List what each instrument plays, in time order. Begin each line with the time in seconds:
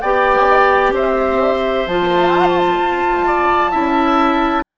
0.00 bassoon B3, clarinet G4, oboe D5, flute G5
0.92 bassoon C4, oboe C5, flute E5
1.86 bassoon F3, clarinet F4, flute A5
2.80 bassoon F4
3.26 oboe D5
3.71 bassoon C#4, clarinet E4, oboe E5